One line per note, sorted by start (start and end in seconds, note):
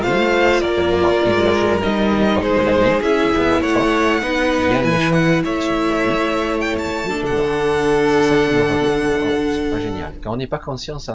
0.00 0.61 A3
0.00 1.80 F4
0.00 0.61 C5
0.00 0.60 F5
0.60 1.21 A#3
0.60 2.41 A#4
0.60 1.80 D5
1.25 1.80 G#3
1.80 2.40 G3
1.80 3.01 D#4
1.80 2.42 D#5
2.40 3.00 G#3
2.40 3.60 G#4
2.40 3.02 C5
3.01 3.31 C#4
3.01 4.21 E4
3.01 3.62 E5
3.36 3.62 B3
3.60 4.22 A3
3.60 4.20 C#5
3.60 4.82 F#5
4.21 4.82 B3
4.21 4.81 D#4
4.21 5.42 B4
4.82 5.43 E3
4.82 7.07 E4
4.82 5.12 G#5
5.12 5.42 F#5
5.43 7.24 A3
5.43 7.08 C#5
5.43 6.60 E5
6.60 6.75 G5
6.78 7.23 A5
7.07 10.07 D4
7.07 10.09 A4
7.24 10.09 D3
7.24 10.10 F#5